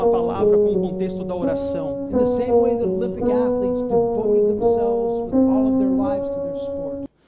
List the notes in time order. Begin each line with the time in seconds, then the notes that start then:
0.00 A#3
0.39 G#3
0.72 F#3
1.41 C#4
2.13 B3
2.47 A#3
2.82 F#3
3.21 B3
3.90 A#3
4.22 G#3
4.60 A#3
5.32 C4
6.01 C#4